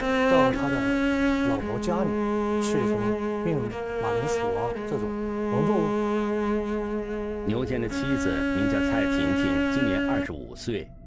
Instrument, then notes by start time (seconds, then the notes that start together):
cello
0.00 C4
0.54 C#4
1.60 G#3
3.70 A#3
4.75 G#3
7.90 C#4